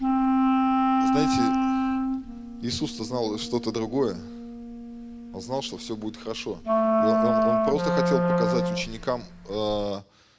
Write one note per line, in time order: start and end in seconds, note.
0.00 2.20 C4
2.20 6.65 A#3
6.65 7.72 A3
7.72 8.83 F3